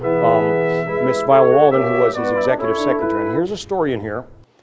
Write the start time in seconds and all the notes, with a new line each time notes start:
0.00 E3 B3 G#4 E5
0.85 G#3 E4 B4
1.28 A3 A4 C#5
1.50 F#4
1.70 A#3 G4 C#5 E5
2.13 B3 F#4 B4 D5
2.35 E4
2.48 D4
2.56 C#4 E4 A4 C#5
2.77 D4
3.00 E4 B4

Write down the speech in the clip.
um, Miss Viola Walden, who was his executive secretary. And here's a story in here.